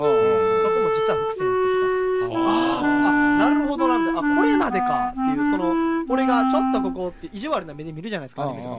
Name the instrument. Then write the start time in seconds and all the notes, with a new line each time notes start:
clarinet
0.00 A4
1.36 F#4
2.30 E4
2.79 D4
3.74 E4
4.18 D4
4.66 B3
5.13 C4
5.35 D4
5.58 E4
6.04 C4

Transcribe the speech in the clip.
うんうんうん。そこも実は伏線やったとか。ああ、なるほどな、みたいな。あ、これまでかっていう、その、俺がちょっとここって意地悪な目で見るじゃないですか、